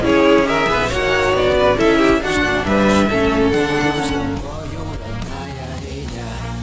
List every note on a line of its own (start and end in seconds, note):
0.00 0.66 C#4
0.00 0.44 E4
0.00 0.48 G#4
0.00 0.47 C#5
0.44 0.88 G#4
0.44 0.69 A#4
0.44 0.91 E5
0.68 0.90 B3
0.68 0.88 B4
0.88 1.33 A#3
0.88 1.77 F#4
0.88 1.54 C#5
0.88 1.35 F#5
1.33 1.77 B3
1.33 1.79 D5
1.57 1.77 B4
1.77 2.21 C#4
1.77 2.21 E4
1.77 1.97 A4
1.77 2.22 E5
1.97 2.19 G4
2.21 3.09 D4
2.21 2.65 D4
2.21 2.66 F#4
2.21 2.65 F#5
2.65 3.09 G3
2.65 3.09 B4
2.65 3.49 E5
3.09 3.52 A3
3.09 3.53 C#4
3.09 4.40 A4
3.49 4.39 D3
3.49 3.96 D4
3.49 4.37 F#5
3.96 4.40 C#4